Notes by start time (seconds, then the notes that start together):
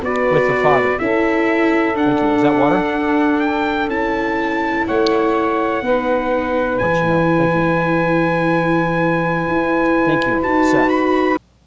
0.00 B3 F#4 B4 D5
0.99 C#4 E4 A4 E5
1.94 D4 F#5
3.39 G5
3.88 C#4 E4 A5
4.86 A3 C#5 F#5
5.81 B3 D#4 B4
6.78 E3 E4 G#5
9.47 E4
10.42 D#4 F#4 A5
10.89 B5